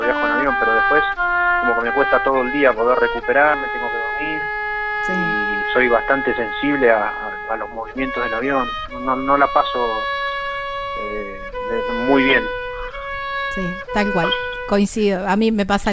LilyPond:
\new Staff \with { instrumentName = "oboe" } { \time 4/4 \tempo 4 = 130 d'4 g'4. f'4. | g'4 gis'4 ais'4 gis'4~ | gis'1~ | gis'1~ |
gis'4~ gis'16 cis''4 dis''4 cis''8.~ | cis''1~ | cis''4 b'2. | cis''2 b'2 | }